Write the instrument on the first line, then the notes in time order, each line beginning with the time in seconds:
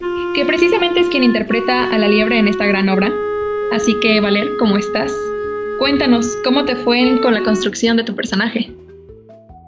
clarinet
0.01 F4
1.47 F#4
2.86 G#4
6.98 A4
7.34 F#4